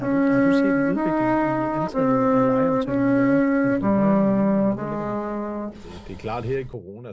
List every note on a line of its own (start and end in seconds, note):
0.00 0.95 C#4
0.95 1.90 D#4
1.93 2.85 C4
2.85 3.81 C#4
3.81 4.75 G3
4.75 5.70 G#3